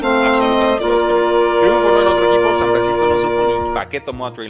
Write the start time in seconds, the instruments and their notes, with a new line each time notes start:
0.00 bassoon A3, clarinet C4, saxophone C5, violin F5
0.40 violin D#5
0.79 bassoon A#3, clarinet F4, saxophone A#4, violin D5